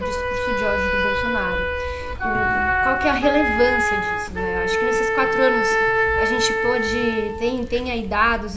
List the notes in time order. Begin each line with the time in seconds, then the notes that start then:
0.00 B4
2.19 F#4
3.21 G#4
4.34 A4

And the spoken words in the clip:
discurso de ódio do Bolsonaro. O, qual que é a relevância disso, né? Eu acho que nesses quatro anos a gente pode tem tem aí dados